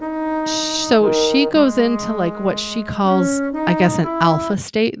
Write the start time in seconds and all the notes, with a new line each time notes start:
0.00 D#4
1.00 D#3
1.54 G#3
3.03 C#4
3.52 D#4
4.02 E4